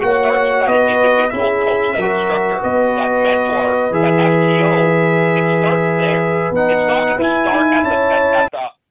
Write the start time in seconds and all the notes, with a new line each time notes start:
0.00 A#3 F#4 C#5 F#5
0.66 B3 B4 D#5
1.29 C#4 E4 G#4 E5
1.95 F#3 F#4 A#4
2.59 B3 B4 D#5
3.90 E3 G#4 E5
6.50 B3 D#4 F#5
7.17 E4 G#5
7.50 D#4
7.82 C#4 C#5 A5